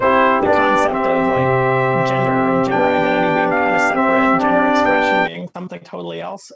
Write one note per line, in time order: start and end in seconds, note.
0.00 0.44 C4
0.00 0.44 E4
0.00 5.28 G4
0.00 0.44 C5
0.44 0.90 B3
0.44 0.89 D4
0.44 0.92 D5
0.89 2.70 C4
0.89 1.35 C4
0.89 2.70 E5
1.35 2.25 C3
2.26 2.71 C4
2.70 3.93 B3
2.70 3.94 D4
2.70 3.49 G5
3.50 3.95 F5
3.93 4.83 C4
3.93 4.38 C4
3.93 4.40 E5
4.38 5.28 D4
4.38 4.85 D5
4.84 5.28 B3
4.84 5.28 G5